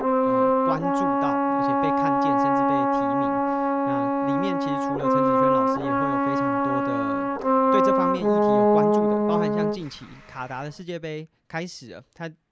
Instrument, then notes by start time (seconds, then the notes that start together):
trombone
0.00 C4
0.79 C#4
5.00 C4
5.80 C#4
7.41 C4
8.19 G#3